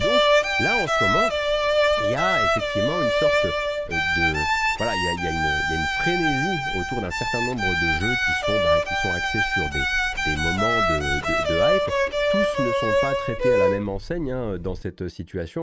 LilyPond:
\new Staff \with { instrumentName = "violin" } { \time 4/4 \tempo 4 = 139 d''4 g''4 e''4 d''4~ | d''4 e''4 d''2~ | d''4 g''4 a''4 ais''4 | g''1~ |
g''8 a''4 g''4 fis''4 d''8~ | d''8 g''2 fis''4 g''8 | fis''8 e''4 fis''8 e''8 d''4 cis''8 | d''4 cis''2 b'4 | }